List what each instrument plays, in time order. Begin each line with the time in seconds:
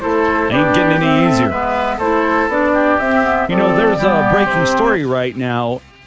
0.00 bassoon A3, clarinet E4, oboe A4, flute C5
0.49 bassoon B3, clarinet D4, oboe G4, flute D5
0.99 bassoon C4, clarinet C4, flute E5
1.22 oboe A4
1.50 bassoon G#3, clarinet B3, oboe B4
1.97 bassoon A3, clarinet E4, oboe A4, flute C5
2.48 bassoon B3, clarinet D4, flute D5
2.73 oboe G4
2.99 bassoon C4, clarinet C4, flute E5
3.22 clarinet B3
3.48 bassoon F3, clarinet C4, oboe A4, flute D5
3.97 bassoon G3, clarinet B3, oboe G4
4.46 bassoon C3, clarinet C4, flute C5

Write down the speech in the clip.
Ain't getting any easier. You know, there's a breaking story right now